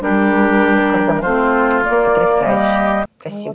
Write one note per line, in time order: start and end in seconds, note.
0.00 1.23 G3
0.00 1.22 D4
0.00 1.21 G4
0.00 1.21 A#4
1.21 1.85 A3
1.21 1.83 C4
1.21 2.43 F4
1.21 1.83 C5
1.83 3.05 A#3
1.83 2.44 D5
1.89 2.45 A#3
2.44 3.06 G3
2.44 3.06 G4
2.44 3.05 D#5